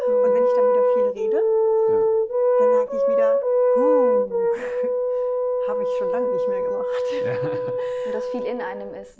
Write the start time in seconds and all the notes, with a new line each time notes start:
0.00 B4
1.16 A4
2.29 B4
2.87 C#5
3.41 B4
4.30 A#4
4.58 B4